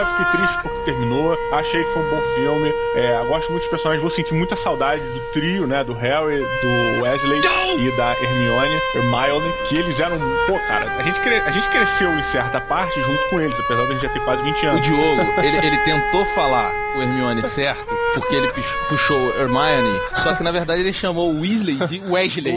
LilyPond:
\new Staff \with { instrumentName = "oboe" } { \time 4/4 \tempo 4 = 94 f'4 ais'2.~ | ais'1~ | ais'2 c''4 cis''4 | c''1 |
ais'8 gis'8 g'2. | c''4 cis''4 gis'2~ | gis'1 | ais'8 b'8 cis''4. b'4 fis'8 | }